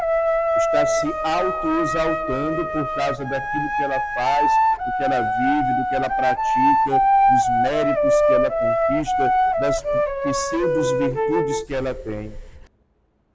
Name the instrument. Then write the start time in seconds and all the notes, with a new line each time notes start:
flute
0.00 E5
1.05 D#5
3.18 G#5
4.23 A5
4.77 F#5
6.08 G5
6.35 A5
6.91 G5
7.42 F#5
7.71 E5
7.95 D5
8.48 E5
9.04 F#5
9.53 E5
9.84 D5
10.06 C#5
10.60 B4
11.14 A4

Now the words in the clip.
Está se autoexaltando por causa daquilo que ela faz, do que ela vive, do que ela pratica, dos méritos que ela conquista, das pseudos virtudes que ela tem.